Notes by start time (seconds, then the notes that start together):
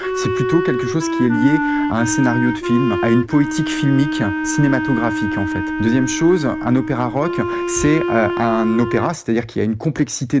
0.00 F#4
0.98 E4
1.28 D4
1.94 D#4
2.60 F4
3.28 D#4
7.20 F4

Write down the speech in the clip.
C'est plutôt quelque chose qui est lié à un scénario de film, à une poétique filmique, cinématographique en fait. Deuxième chose, un opéra rock, c'est euh, un opéra, c'est-à-dire qu'il y a une complexité